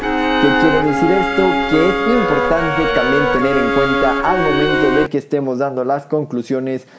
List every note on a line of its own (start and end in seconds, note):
0.00 0.84 C4
0.00 0.85 D#4
0.00 1.69 G#4
0.00 0.85 F#5
0.84 2.11 C#4
0.84 1.68 C#4
0.84 2.54 F5
1.68 2.53 G#4
1.68 4.67 C#5
2.13 2.52 B3
2.52 2.95 A#3
2.52 3.39 A#4
2.52 3.39 F#5
2.97 3.39 B3
3.39 4.23 C#4
3.39 4.23 G#4
3.39 4.24 F5
4.23 5.06 D#4
4.23 5.06 F#4
4.23 5.06 F#5
4.67 5.06 C5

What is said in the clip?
¿Qué quiere decir esto? Que es importante también tener en cuenta al momento de que estemos dando las conclusiones